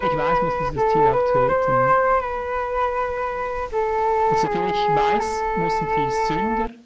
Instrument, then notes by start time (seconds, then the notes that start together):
flute
0.00 B4
0.76 A4
1.12 B4
1.48 C5
2.20 B4
3.72 A4
4.45 G#4
5.19 A4